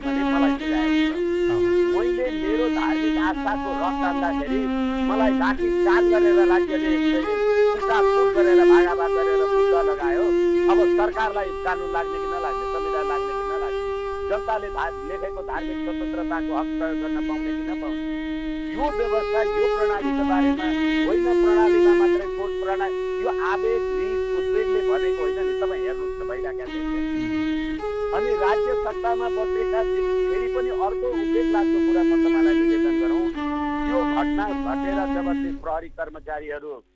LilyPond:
\new Staff \with { instrumentName = "viola" } { \time 4/4 \tempo 4 = 54 cis'8 dis'8 f'4 dis'4 cis'4 | c'4 f'4 dis'8 gis'8 g'8 f'8 | g'4 f'4 g'2~ | g'2 dis'2~ |
dis'4 gis'4 cis'8 dis'8 f'4 | fis'1 | dis'4 gis'4 fis'2 | e'2 d'4 cis'4 | }